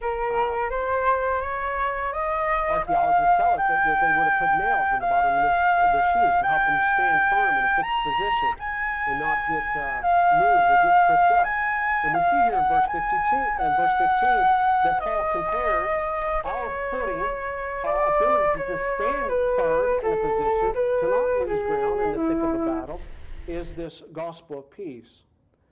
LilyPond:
\new Staff \with { instrumentName = "flute" } { \time 4/4 \tempo 4 = 84 ais'4 c''4 cis''4 dis''4 | f''4 g''2 f''4~ | f''4 g''2 ais''4 | gis''2 f''2 |
gis''4 f''8 fis''8 gis''4 fis''4~ | fis''4 dis''2 cis''4~ | cis''4 d''4 cis''4 b'4 | a'4 b'4 gis'4 e'4 | }